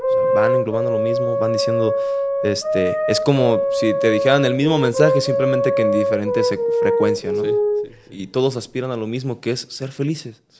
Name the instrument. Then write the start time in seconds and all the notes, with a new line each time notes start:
horn
0.00 C5
0.69 C#5
2.61 D#5
3.30 C#5
4.61 A#4
4.93 C5
5.23 C#5
6.23 B4
6.55 A#4
7.23 G#4